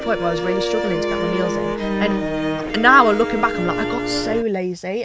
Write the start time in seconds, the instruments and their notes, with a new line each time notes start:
0.00 cello A#3, viola F4, horn A#4, violin D5
0.92 cello G#3
1.78 cello G3, viola D#4, violin D#5
2.21 cello D#3
2.67 cello A#3, horn G#4, violin F5
3.53 cello A#2, viola D4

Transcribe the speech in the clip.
point where I was really struggling to get my meals in, and now looking back, I'm like I got so lazy,